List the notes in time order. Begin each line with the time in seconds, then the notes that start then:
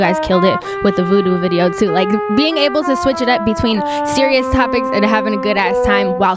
0.01 D#4
0.30 F4
0.63 G4
1.86 G#4
2.50 G4
2.81 F4
3.12 E4
3.75 D4
4.34 C4
5.62 B3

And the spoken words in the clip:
guys killed it with the voodoo video, too. Like being able to switch it up between serious topics and having a good ass time while